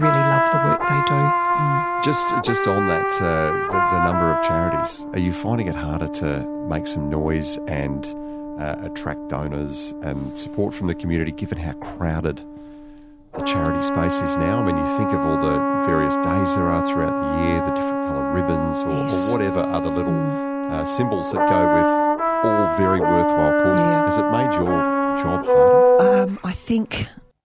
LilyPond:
\new Staff \with { instrumentName = "trombone" } { \time 4/4 \tempo 4 = 73 e'4 f'2 g'4~ | g'8 f'8 e'4 d'2~ | d'1~ | d'1~ |
d'16 cis'2.~ cis'8.~ | cis'1~ | cis'2 d'4 e'4 | d'2 cis'4 b4 | }